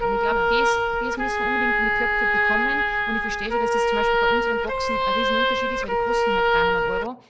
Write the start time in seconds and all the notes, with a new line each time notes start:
0.00 A#4
1.18 G#4
3.49 A#4
4.68 C5
5.87 A#4